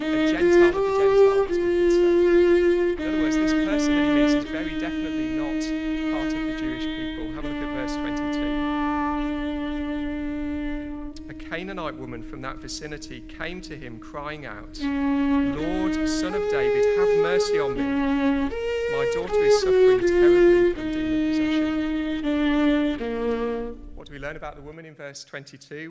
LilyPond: \new Staff \with { instrumentName = "viola" } { \time 4/4 \tempo 4 = 81 dis'8 f'8 g'4 f'2 | dis'4 d'4 dis'2~ | dis'2 d'2~ | d'2. dis'4~ |
dis'1 | cis'4 dis'4 gis'2 | cis'4 ais'4 gis'8 fis'8 f'4 | dis'2 d'4 ais4 | }